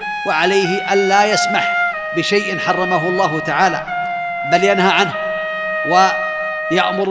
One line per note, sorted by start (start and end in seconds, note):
0.00 0.64 G#5
0.64 1.28 F#5
1.30 1.93 F5
1.93 3.84 D#5
3.86 5.12 F5
5.12 7.03 D#5